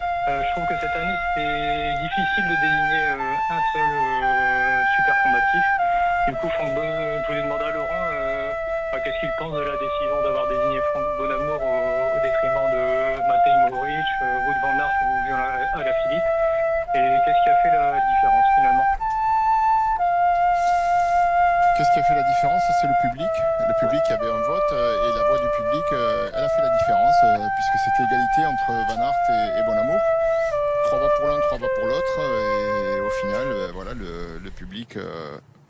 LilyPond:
\new Staff \with { instrumentName = "flute" } { \time 4/4 \tempo 4 = 57 f''2 g''4 a''4 | g''4. f''8 e''2~ | e''4 d''2 e''4~ | e''8 f''8 g''2 e''4 |
f''4 g''4 a''4 f''4~ | f''2 e''4 d''4~ | d''4 e''8 f''8 g''4. f''8 | e''4 d''4 c''2 | }